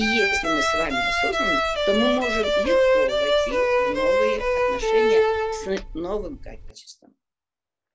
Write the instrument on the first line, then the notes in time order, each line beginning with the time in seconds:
violin
0.00 G5
0.43 E5
0.90 F5
1.32 E5
1.75 D5
2.21 E5
2.43 D5
2.65 C5
3.08 D5
3.51 B4
3.94 C5
4.39 B4
4.81 A4